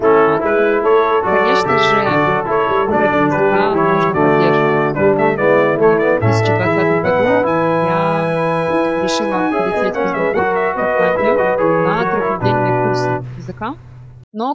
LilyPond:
<<
  \new Staff \with { instrumentName = "trumpet" } { \time 4/4 \tempo 4 = 145 a'4 b'4 cis''4 d''4 | e''4 d''4 cis''4 d''4 | b'4 cis''4 d''2 | b'8 e''8 d''4 cis''8 d''8 e''4~ |
e''4 fis''4 gis''2~ | gis''1 | fis''8 e''8 fis''8 e''8 dis''4 e''8 dis''8 | cis''2 b'2 | }
  \new Staff \with { instrumentName = "horn" } { \time 4/4 e'2 a'2~ | a'1 | g'2 fis'2 | d'4 e'2 a'4 |
gis'4 b'2.~ | b'2. e''8 dis''8 | cis''8 b'8 ais'4 b'2~ | b'4 ais'4 fis'2 | }
  \new Staff \with { instrumentName = "trombone" } { \time 4/4 cis'4 e'2 fis'4 | g'4 fis'4 e'4 d'4~ | d'4 e'4 a2 | g8 a8 b4 a8 b8 cis'8 d'8 |
e'4. dis'8 e'2~ | e'2~ e'8 fis'8 gis'4 | cis'4 fis'2 e'8 fis'8 | gis'4 fis'8 e'8 d'2 | }
  \new Staff \with { instrumentName = "tuba" } { \time 4/4 a4 gis4 a4 fis4 | cis4 d8 fis8 a8 g8 fis8 d8 | g8 fis8 e4 d2 | g4 gis4 a4 a,4 |
e4 b4 e2~ | e4 e'4. dis'8 cis'8 b8 | ais8 gis8 fis4 b8 ais8 gis8 fis8 | e4 fis4 b,2 | }
>>